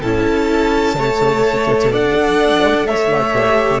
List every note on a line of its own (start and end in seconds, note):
0.00 0.97 C#4
0.00 0.96 E4
0.00 0.95 A4
0.00 1.92 A5
0.96 1.91 A3
0.96 3.33 A4
0.96 1.91 C#5
1.91 2.86 D4
1.91 2.86 D5
1.91 2.87 F#5
2.87 3.79 A3
2.87 3.79 C#5
2.87 3.79 E5
3.33 3.79 G4